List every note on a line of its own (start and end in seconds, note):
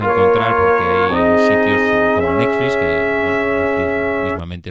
0.00 1.10 A#3
0.00 1.09 F4
0.07 1.14 A#4
0.07 1.14 C#5
1.10 2.19 C4
1.10 2.20 D#4
1.10 4.40 G#4
1.10 2.20 D#5
2.19 4.37 C#4
2.19 4.40 C#4
2.19 4.38 E5